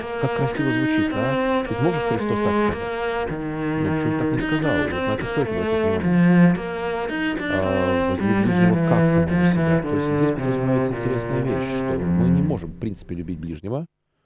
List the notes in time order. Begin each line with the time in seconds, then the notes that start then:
0.00 A#3
0.56 D#4
1.10 C4
1.65 A#3
2.19 G#3
2.72 A#3
3.29 D#3
4.40 D#4
4.62 D4
4.91 C4
5.21 A#3
5.45 A3
6.02 F3
6.55 A#3
7.09 D#4
7.39 D4
7.62 C4
8.19 G3
8.47 F3
8.73 E3
9.29 F3
9.55 E3
9.83 D3
10.38 C3
10.91 A#2
11.45 C3
12.01 F2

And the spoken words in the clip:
Как красиво звучит, а? Ведь мог же Христос так сказать? Но почему так не сказал? И вот на это стоит обратить внимание. А, ближнего как самого себя. То есть здесь подразумевается интересная вещь, что мы не можем, в принципе, любить ближнего